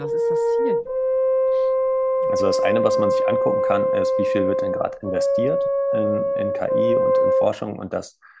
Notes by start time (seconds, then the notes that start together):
0.00 A#4
0.85 C5
5.03 C#5
6.66 C5